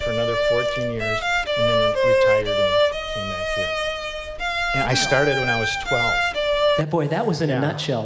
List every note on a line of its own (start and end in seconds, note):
0.00 0.96 D5
0.99 1.21 E5
1.21 1.45 F5
1.45 1.94 D5
1.94 2.43 C5
2.45 2.91 D5
2.91 4.38 D#5
4.39 4.88 F5
4.90 5.84 G5
5.84 6.33 F5
6.34 6.81 D5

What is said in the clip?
for another 14 years, and then re- retired and came back here. And I started when I was 12. That boy, that was in a nutshell.